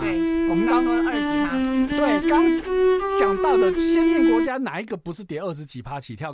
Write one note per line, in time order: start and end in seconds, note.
0.00 1.11 E4
1.11 1.49 D4
1.49 1.86 C4
1.89 2.22 D4
2.22 2.59 E4
2.65 2.99 F#4
2.99 3.35 G4
3.35 3.73 F#4
3.75 4.47 E4